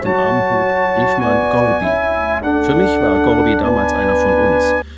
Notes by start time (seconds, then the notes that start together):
0.00 F#3 F#4 C#5 A5
1.21 B3 D5 G#5
1.81 C#4 E4 E5
2.42 D4 A4 F#5
3.62 B3 B4 G#5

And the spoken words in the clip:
den Arm hob, rief man Gorbi. Für mich war Gorbi damals einer von uns,